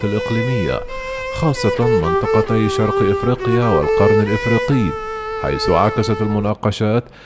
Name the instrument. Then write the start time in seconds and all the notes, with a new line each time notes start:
viola
0.00 B4
0.88 C5
1.55 B4
1.81 A4
2.03 G4
2.23 A4
2.46 G4
3.39 F#4
3.61 G4
3.82 A4
4.26 B4
4.70 A4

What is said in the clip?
الإقليمية خاصة منطقتي شرق إفريقيا والقرن الإفريقي. حيث عكست المناقشات